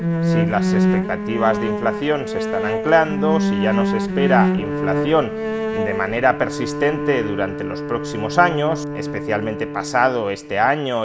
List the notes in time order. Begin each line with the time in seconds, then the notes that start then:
0.00 E3
0.51 F#3
1.02 G#3
2.03 A3
3.06 G3
4.08 F#3
4.58 D3
5.09 A3
6.15 D3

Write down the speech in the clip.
Si las expectativas de inflación se están anclando, si ya no se espera inflación de manera persistente durante los próximos años, especialmente pasado este año